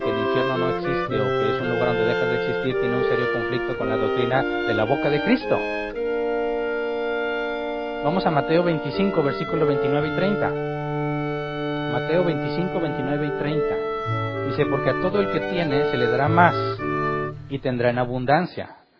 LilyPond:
<<
  \new Staff \with { instrumentName = "oboe" } { \time 4/4 \tempo 4 = 111 c''4. d''8 e''4 f''4~ | f''4 d''2 dis''4 | f''4 g''4 gis''4 f''4~ | f''1~ |
f''8 e''4. f''4. fis''8~ | fis''1~ | fis''4 e''2 d''4 | e''8 fis''16 g''16 fis''4 e''4 d''4 | }
  \new Staff \with { instrumentName = "clarinet" } { \time 4/4 g'4 a'8 b'8 c''2~ | c''4 ais'2.~ | ais'2 c''4 ais'4~ | ais'1~ |
ais'4. a'2~ a'8~ | a'1~ | a'2~ a'8 g'8 fis'4 | b'4 a'4. g'8 fis'4 | }
  \new Staff \with { instrumentName = "horn" } { \time 4/4 e'4 f'4 g'4 a'4~ | a'4 g'4 f'4 g'4 | f'4 dis'8 d'8 dis'4 d'4~ | d'1~ |
d'4. cis'4 d'4.~ | d'1~ | d'2 cis'4 d'4~ | d'2 cis'4 a4 | }
  \new Staff \with { instrumentName = "tuba" } { \time 4/4 c'4 f4 c4 f4~ | f4 g8 a8 ais4 c'4 | d'4 dis'4 gis4 ais4~ | ais1~ |
ais8 g4 a4 d4.~ | d2.~ d8 e8 | fis8 g8 a4 a,4 d4 | g4 a4 a,4 d4 | }
>>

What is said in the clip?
que el infierno no existe o que es un lugar donde dejas de existir tiene un serio conflicto con la doctrina de la boca de Cristo. Vamos a Mateo 25, versículos 29 y 30. Mateo 25, 29 y 30. Dice, porque a todo el que tiene se le dará más y tendrá en abundancia.